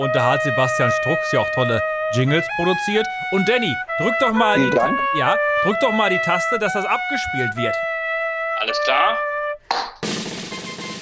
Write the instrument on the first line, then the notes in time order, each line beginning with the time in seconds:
trumpet
0.00 D#5
2.26 E5
2.48 G#5
2.94 F#5
3.87 E5
4.35 B4
4.78 C#5
5.24 D5
5.70 E5
6.63 F#5
7.56 E5
8.67 D5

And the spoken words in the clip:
Und da hat Sebastian Strux ja auch tolle Jingles produziert. Und Danny, drück doch mal Vielen die Dank. ja, drück doch mal die Taste, dass das abgespielt wird. Alles klar?